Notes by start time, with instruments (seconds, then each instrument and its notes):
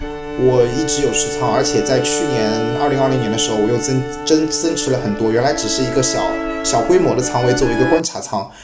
0.00 cello D3, viola D4, violin A4 F#5
4.64 cello D4
5.49 cello C#4, viola E4, violin E5
7.20 viola D4, cello D4, violin F#5
7.61 viola E4, violin G#5